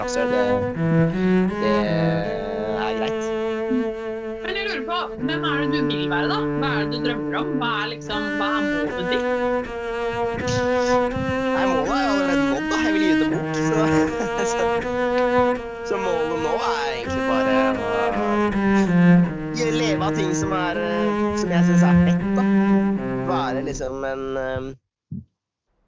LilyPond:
\new Staff \with { instrumentName = "cello" } { \time 4/4 \tempo 4 = 81 b4 e8 fis8 gis8 e8 a4~ | a2. d4~ | d2. d'4 | b4 ais4 b4 c'4 |
cis'4 dis'4 dis4 ais4 | b4 ais2 c'4 | ais8 gis8 g8 f8 dis2 | gis4 f4 g4 c4 | }